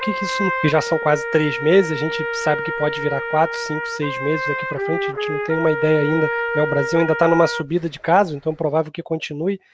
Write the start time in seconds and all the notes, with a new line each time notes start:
0.00 C5
0.74 A#4
4.01 C5
4.77 G4
5.16 G#4
5.48 A#4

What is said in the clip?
que, que isso. E já são quase três meses, a gente sabe que pode virar quatro, cinco, seis meses daqui para frente, a gente não tem uma ideia ainda. Né? O Brasil ainda está numa subida de casos, então é provável que continue.